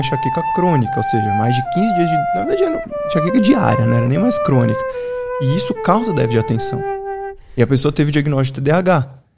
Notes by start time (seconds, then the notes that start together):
0.00 A5
0.83 G5
1.64 F5
2.44 E5
2.90 D5
3.27 C5
4.13 D5
4.51 C5
4.92 B4
5.74 A4
6.55 G4